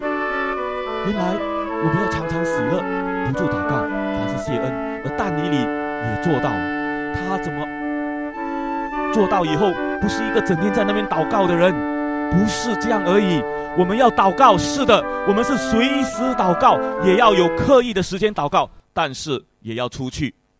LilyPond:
<<
  \new Staff \with { instrumentName = "flute" } { \time 4/4 \tempo 4 = 108 d''2 e''8 d''8 cis''4 | b'4 a'4 d''4 e''4~ | e''4 fis''2.~ | fis''2. a''4~ |
a''4 g''2.~ | g''4 fis''2.~ | fis''2. d''4 | e''4. d''8 c''4 b'4 | }
  \new Staff \with { instrumentName = "oboe" } { \time 4/4 a'4 b'2 a'4 | gis'4 a'8 gis'8 fis'4 b'4 | a'1~ | a'1 |
d''8 c''8 b'4 a'4 d''4 | a'1~ | a'2. g'4~ | g'4 e'4. fis'8 gis'4 | }
  \new Staff \with { instrumentName = "clarinet" } { \time 4/4 fis'2 e'2~ | e'8 d'8 cis'4 d'2 | cis'4 d'2.~ | d'2. e'4 |
fis'4 g'8 fis'8 e'4 d'4 | e'4 d'2.~ | d'1 | c'4 b4 c'8 d'8 e'4 | }
  \new Staff \with { instrumentName = "bassoon" } { \time 4/4 d'8 cis'8 b8 a8 gis4 a4 | e4 fis4 b8 a8 g4 | a4 d2.~ | d2 d'4 cis'4 |
d'4 e'8 d'8 cis'4 b4 | cis'4 d'2 d4~ | d2 d'4 b4 | c'4 gis4 a4 e4 | }
>>